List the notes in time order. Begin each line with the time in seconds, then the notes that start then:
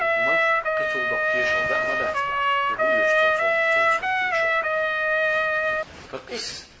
0.00 E5
0.64 D#5
2.13 C#5
2.78 D#5
3.37 E5
4.02 F#5
4.31 E5
4.63 D#5